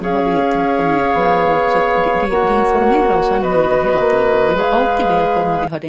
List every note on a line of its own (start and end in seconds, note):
0.00 1.13 C#4
0.00 2.26 G#4
0.00 3.41 C#5
0.00 2.28 F5
1.13 2.26 B3
2.29 3.41 A#3
2.29 4.54 F#4
2.29 3.42 F#5
3.41 3.97 B3
3.41 5.67 B4
3.41 4.56 D#5
3.99 4.54 A#3
4.54 5.67 G#3
4.54 5.67 G#4
4.54 5.67 F5